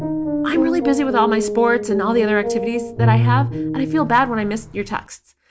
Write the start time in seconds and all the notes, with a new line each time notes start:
0.00 D#4
0.25 D4
0.54 C4
0.81 A#3
1.08 G#3
1.89 G3
2.15 G#3
2.43 A#3
2.97 A#2
3.50 D#3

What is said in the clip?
I'm really busy with all my sports and all the other activities that I have. And I feel bad when I miss your texts.